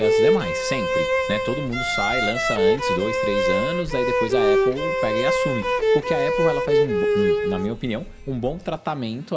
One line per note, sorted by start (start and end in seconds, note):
0.00 0.39 A4
0.39 1.69 C5
1.72 2.34 F5
2.34 2.56 E5
2.56 2.77 A4
2.78 2.98 B4
2.98 3.85 C5
3.90 4.30 B4
4.30 4.73 G4
4.76 5.62 C5
5.62 5.80 B4
5.80 6.02 A4
6.02 6.67 B4
6.67 6.88 A4
6.88 7.74 G#4